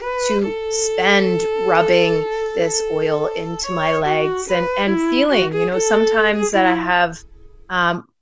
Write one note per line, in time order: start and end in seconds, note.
0.00 0.41 B4
0.42 3.62 A4
3.62 4.04 C#5
4.04 4.46 F#4
4.48 4.86 B4
4.86 5.28 E4
5.30 5.51 F#4
5.51 5.72 G#4
5.73 6.32 A4
6.32 6.53 G#4
6.53 6.94 E4